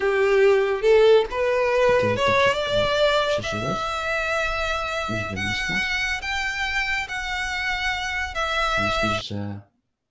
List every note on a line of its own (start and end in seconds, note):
0.00 0.82 G4
0.82 1.25 A4
1.31 2.16 B4
2.16 2.53 C#5
2.53 3.39 D5
3.42 5.35 E5
5.35 6.21 F#5
6.21 7.07 G5
7.08 8.34 F#5
8.34 9.20 E5